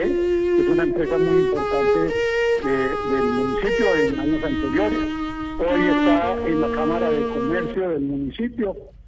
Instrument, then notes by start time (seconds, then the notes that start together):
viola
0.01 F4
1.04 F#4
1.55 G#4
2.09 A#4
2.61 G#4
3.65 A#4
4.11 D#4
5.69 D4
6.22 A#3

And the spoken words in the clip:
que es una empresa muy importante de- del municipio en años anteriores. Hoy está en la Cámara de Comercio del municipio,